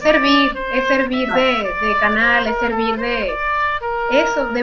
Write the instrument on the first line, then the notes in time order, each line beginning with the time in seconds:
oboe
0.00 D5
0.54 C5
1.12 E5
1.64 D5
2.20 C5
2.45 A#4
2.70 A4
2.97 C5
3.28 D5
3.81 A#4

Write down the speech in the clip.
servir, es servir de, de canal, es servir de, eso, de